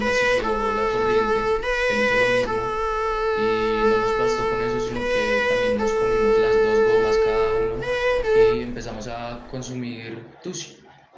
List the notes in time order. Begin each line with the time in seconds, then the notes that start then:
0.00 B4
0.42 A4
1.62 B4
2.46 A4
4.95 B4
5.78 A4
7.82 B4
8.23 A4